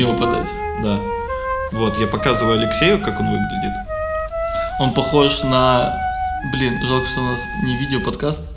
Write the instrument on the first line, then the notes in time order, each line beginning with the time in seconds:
flute
0.03 F4
0.42 G#4
0.85 A#4
1.27 C5
1.72 C#5
2.16 D#5
2.55 E5
2.99 F#5
3.86 D#5
4.30 E5
4.69 F#5
4.93 E5
5.14 D#5
5.37 E5
5.57 F#5
6.40 G#5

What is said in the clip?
него подать. Да. Вот, я показываю Алексею, как он выглядит. Он похож на... Блин, жалко, что у нас не видео подкаст.